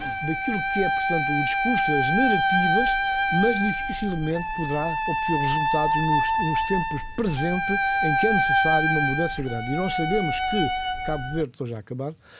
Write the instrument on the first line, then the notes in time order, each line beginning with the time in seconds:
violin
0.00 G5
4.34 A5
7.35 G5
9.44 F#5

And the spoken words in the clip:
daquilo que é, portanto, o discurso, as narrativas, mas dificilmente poderá obter resultados nos, nos tempos presentes em que é necessário necessário uma mudança grande. E nós sabemos que Cabo Verde, estou já a acabar,